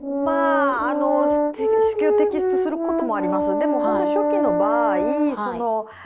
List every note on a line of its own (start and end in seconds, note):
0.00 0.77 C#4
0.79 1.56 D4
1.56 1.93 A4
1.93 2.30 G#4
2.30 2.68 F#4
2.70 3.08 E4
3.08 5.39 D4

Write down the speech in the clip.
まあ、あの子宮摘出することもあります。でも本当に初期の場合、はい、その、